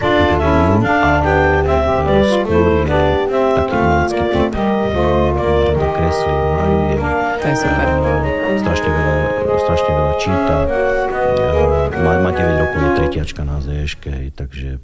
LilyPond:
<<
  \new Staff \with { instrumentName = "clarinet" } { \time 4/4 \tempo 4 = 146 d''4 e''4 f''4 g''4 | e''4 d''4 c''4 d''4 | e''4 f''4 d''4 dis''4~ | dis''4 d''4 dis''2~ |
dis''4 f''4 g''4. gis''8 | ais''4 gis''2 dis''4~ | dis''4 e''4 fis''4 dis''4~ | dis''8 e''8 fis''4 gis''2 | }
  \new Staff \with { instrumentName = "horn" } { \time 4/4 a'2. g'4~ | g'8 c''8 b'4 a'4 g'4~ | g'4 f'2 ais'4 | c''4 ais'2.~ |
ais'2. c''4 | cis''4 c''8 ais'8 c''2~ | c''4 cis''2 b'4~ | b'4 cis''4 dis''4 cis''8 b'8 | }
  \new Staff \with { instrumentName = "saxophone" } { \time 4/4 f'4 e'4 d'2 | c'8 g'4 f'8 e'4 d'4 | c'2 ais8 c'8 g'4 | f'2 g'2~ |
g'4 d'4 dis'2~ | dis'2. gis'4~ | gis'2 fis'2 | gis'4 fis'2 f'4 | }
  \new Staff \with { instrumentName = "double bass" } { \time 4/4 d'4 cis'4 d'4 b4 | c'4 g4 a4 b4 | c'4 a4 ais8 a8 g4 | a4 ais4 dis2 |
g4 ais4 dis'8 d'8 c'8 ais8 | gis8 g8 gis2.~ | gis4 cis'4 ais4 b4 | ais8 gis8 ais4 b4 cis'4 | }
>>